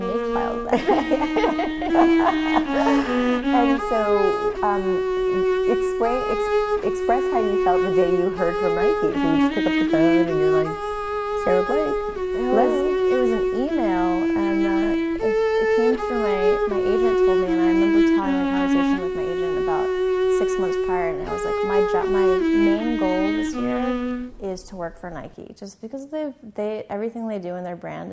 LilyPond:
\new Staff \with { instrumentName = "viola" } { \time 4/4 \tempo 4 = 79 ais4 dis'4. e'8 dis'8 cis'8 | b8 cis'8 gis'4 fis'2 | gis'4 fis'2 gis'4 | cis'8 dis'8 e'8 fis'8 gis'2 |
fis'2 e'2 | a'4 gis'4 fis'4 e'4 | cis'4 fis'2. | gis'4 fis'8 e'8 dis'4 b4 | }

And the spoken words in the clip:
make files that big. and so, um, explain, ex- express how you felt the day you heard from Nike. So you just pick up the phone and you're like, Sara Blake. It was, it was an email, and uh, it, it came through my, my agent told me, and I remember telling my conversation with my agent about six months prior, and I was like, my job, my main goal this year is to work for Nike, just because they they everything they do in their brand